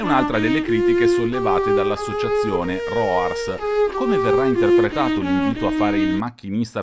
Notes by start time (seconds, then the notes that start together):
0.02 D4
0.32 D#4
0.66 F4
1.33 G4
1.95 G#4
2.63 A#4
3.58 G#4
3.92 G4
4.54 F4
4.92 D#4
5.20 C#4
5.55 D#4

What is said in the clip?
un'altra delle critiche sollevate dall'associazione ROARS, come verrà interpretato l'invito a fare il macchinista